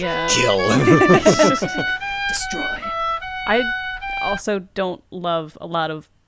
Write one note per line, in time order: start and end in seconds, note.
0.01 0.57 B4
0.57 0.77 C#5
0.80 1.20 D5
1.21 1.61 E5
1.61 2.00 F#5
2.00 2.39 G5
2.39 2.79 F#5
2.80 3.20 E5
3.20 4.00 F#5
4.00 4.40 G5